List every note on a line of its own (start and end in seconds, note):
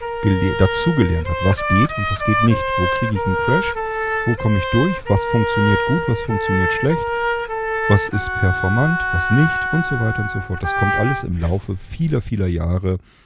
0.00 1.24 A#4
1.24 1.55 C5
1.56 1.88 D5
1.88 2.19 D#5
2.19 2.49 D5
2.49 3.11 C5
3.14 3.74 A#4
3.74 4.37 A4
4.37 5.00 C5
5.05 6.28 A#4
6.28 6.88 A4
6.88 7.48 A#4
7.48 8.10 A4
8.11 10.61 F#4
10.63 11.25 G4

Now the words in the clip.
dazugelernt hat, was geht und was geht nicht, wo kriege ich einen Crash, wo komme ich durch, was funktioniert gut, was funktioniert schlecht, was ist performant, was nicht und so weiter und so fort. Das kommt alles im Laufe vieler, vieler Jahre